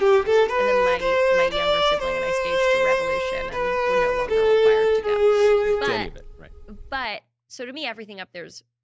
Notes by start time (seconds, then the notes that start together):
0.00 G4
0.25 A4
0.48 B4
1.00 C5
1.51 D5
1.99 C5
3.52 B4
4.29 A4
5.02 G#4